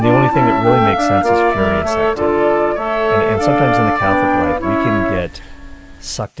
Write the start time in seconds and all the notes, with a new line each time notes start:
0.00 D4 F4 D5 A5
0.28 C#4 E4
0.35 E5
0.60 A3 D4 G5
0.78 C#4
0.92 D4 F5
1.22 A#3 F4 D5
1.50 G3 A#4 E5
1.82 A3 A4 C#5
2.14 D3 F4 A4 D5
2.74 A3 A4 C#5 E5
3.36 D4 D5 F5
3.99 B3 D4 G5
4.44 F5
4.57 C#4 E4 C#5 E5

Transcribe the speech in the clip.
the only thing that really makes sense is furious activity and and sometimes in the Catholic life we can get sucked